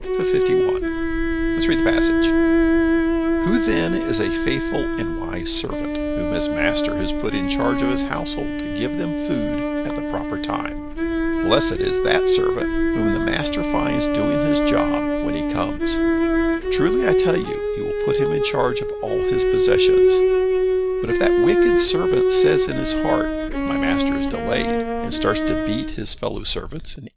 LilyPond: \new Staff \with { instrumentName = "viola" } { \time 4/4 \tempo 4 = 74 fis'4 e'2.~ | e'2. d'4~ | d'4 cis'4 d'2~ | d'4. e'4 fis'4 e'8~ |
e'8 d'2. e'8~ | e'8 fis'4 gis'2 fis'8~ | fis'2 f'4 fis'4 | dis'4 cis'4 ais4 dis'4 | }